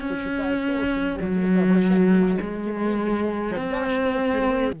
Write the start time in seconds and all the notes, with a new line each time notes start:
0.00 C#4
1.20 F#3
2.41 G#3
3.55 C4